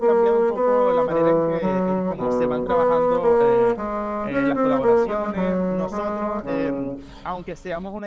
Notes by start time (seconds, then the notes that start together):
0.00 A#3
0.54 B3
1.07 E3
1.61 F#3
2.16 B2
2.66 B3
3.21 A#3
3.76 G#3
4.30 C#4
4.54 C4
4.82 A#3
5.06 G#3
5.35 F#3
5.90 G#3
6.42 C#3